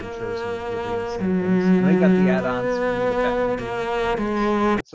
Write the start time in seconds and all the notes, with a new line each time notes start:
0.00 A#3
1.19 F#3
2.38 B3
3.58 A#3
4.17 G#3